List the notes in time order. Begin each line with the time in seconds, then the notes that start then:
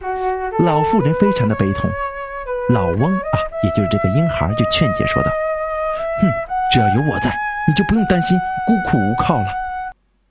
0.01 F#4
0.51 A4
0.99 B4
1.49 C#5
2.45 B4
2.98 C#5
3.23 D#5
3.50 E5
4.48 D#5
5.95 E5
6.48 F#5
6.94 G#5
7.95 F#5